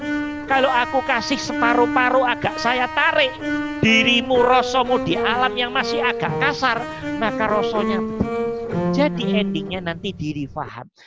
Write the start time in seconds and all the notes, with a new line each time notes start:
0.00 D4
0.50 D#4
1.46 D4
2.43 D#4
3.40 D4
3.86 C4
4.37 B3
4.86 C4
5.10 A#3
5.31 G#3
5.79 A#3
6.27 D#3
6.78 D#4
7.02 D4
7.24 C4
7.50 A#3
7.77 A3
8.22 A#3
8.72 F3
9.19 G3